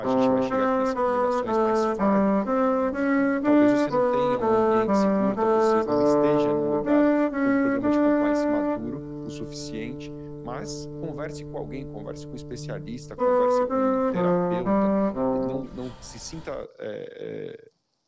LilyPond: \new Staff \with { instrumentName = "bassoon" } { \time 4/4 \tempo 4 = 123 c4 c'4 b4 a4 | g4 c'4 cis'4 d'4 | b4 a4 g4 a4 | d2 d'4 cis'4 |
d'2 d2~ | d1~ | d2. b4 | c'4 f4 g4 c4 | }